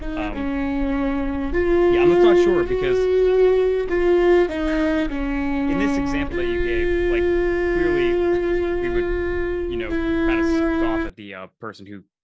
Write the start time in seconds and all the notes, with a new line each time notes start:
0.00 D#4
0.33 C#4
1.52 F4
2.67 F#4
3.88 F4
4.48 D#4
5.09 C#4
6.32 F4
9.88 E4